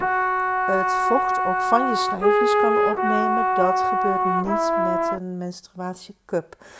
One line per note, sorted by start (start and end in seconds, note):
0.00 2.19 F#4
2.21 2.95 G#4
2.96 4.44 F#4
4.46 5.18 E4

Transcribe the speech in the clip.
het vocht ook van je slijmvlies kan opnemen. Dat gebeurt niet met een menstruatiecup.